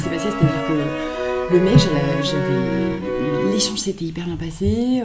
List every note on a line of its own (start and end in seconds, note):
0.00 0.76 A#3
0.00 0.74 C#4
0.00 1.12 C#5
0.00 0.76 E5
0.74 1.48 B3
0.74 1.12 D#4
0.74 1.50 D#5
1.12 1.49 F#4
1.12 2.24 B4
1.48 2.23 E3
1.48 1.86 G#4
1.48 3.00 C#5
1.91 2.28 C#4
2.24 2.99 F#3
2.24 2.64 F#4
2.24 3.01 A#4
2.64 3.00 E4
3.00 3.75 B2
3.00 3.75 D#4
3.00 3.80 F#4
3.00 3.75 B4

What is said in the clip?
s'est passé. C'est-à-dire que le mec, j'avais. L'échange s'était hyper bien passé.